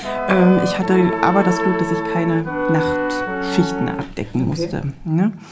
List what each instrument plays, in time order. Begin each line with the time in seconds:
0.00 bassoon G#3, clarinet B3, oboe B4, flute E5
0.40 flute D5
0.80 bassoon A3, clarinet E4, oboe A4, flute C#5
2.43 bassoon B3, clarinet D4, oboe F#4, flute B4
3.25 bassoon F#3, clarinet C#4, flute A4